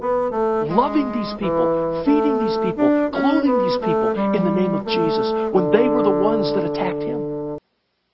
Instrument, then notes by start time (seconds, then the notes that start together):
bassoon
0.00 B3
0.30 A3
0.69 G#3
1.41 E3
2.04 A3
2.76 D4
3.11 C#4
3.45 B3
3.80 A3
4.15 G3
4.84 A3
5.52 D3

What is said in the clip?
loving these people, feeding these people, clothing these people in the name of Jesus when they were the ones that attacked him.